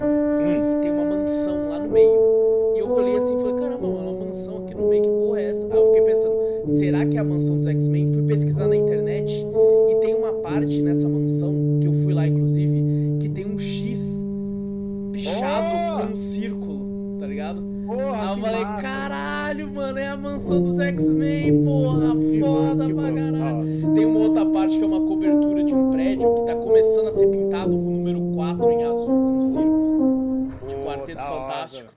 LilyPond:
\new Staff \with { instrumentName = "tuba" } { \time 4/4 \tempo 4 = 63 d'2 a4 b4 | fis4 gis4 a4 d4~ | d4 gis4 a4 d4~ | d2 g2~ |
g1~ | g4. f8 dis8 d8 dis4~ | dis4 dis'4. d'8 c'8 ais8 | a8 g8 f4 ais8 c'8 dis'8 c'8 | }